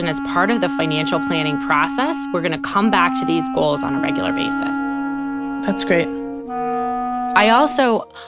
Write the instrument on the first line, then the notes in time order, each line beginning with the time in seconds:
clarinet
0.00 C#4
2.79 C4
3.68 C#4
6.44 B3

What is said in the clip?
And as part of the financial planning process, we're going to come back to these goals on a regular basis. That's great. I also